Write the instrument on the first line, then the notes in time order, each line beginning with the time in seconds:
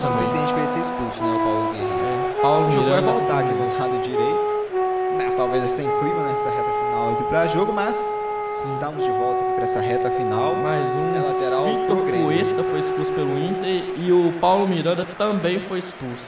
saxophone
0.00 B3
1.16 E4
1.76 F#4
2.33 G#4
2.95 F#4
4.09 G#4
4.67 F#4
5.80 G#4
8.92 F#4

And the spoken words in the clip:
também. suficiente para ele ser expulso, né? O Paulo Guerreiro. é, Paulo O jogo vai Miranda. voltar aqui no lado direito. Não, talvez sem clima nessa reta final aqui para jogo, mas estamos de volta aqui para essa reta final. Mais um. É lateral Vitor. Cuesta foi expulso pelo Inter e o Paulo Miranda também foi expulso.